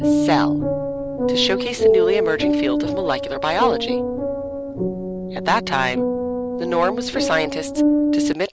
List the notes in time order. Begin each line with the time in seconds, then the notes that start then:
0.00 D4
0.61 C#4
1.18 B3
1.79 A3
2.39 D4
2.84 C#4
3.59 A#3
3.87 B3
4.17 C#4
4.78 F#3
5.94 B3
7.16 C#4
7.75 D4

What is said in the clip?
Cell to showcase the newly emerging field of molecular biology. At that time, the norm was for scientists to submit